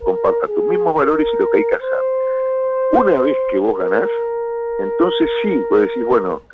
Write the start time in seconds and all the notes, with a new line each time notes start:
0.00 A#4
0.45 G#4
0.92 A#4
1.80 C5
3.65 A#4